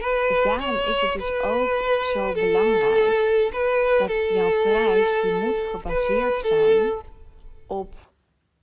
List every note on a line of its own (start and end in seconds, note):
0.00 0.58 B4
0.60 1.18 C#5
1.19 2.35 B4
2.35 3.51 A4
3.53 4.08 B4
4.08 5.82 A4
5.88 6.42 B4
6.42 7.01 A4